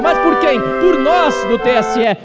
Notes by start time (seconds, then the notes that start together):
0.00 B3 G4 D5 G5
0.27 F#5
0.52 C4 C5 E5
1.06 B3
1.56 A3 A4 F#5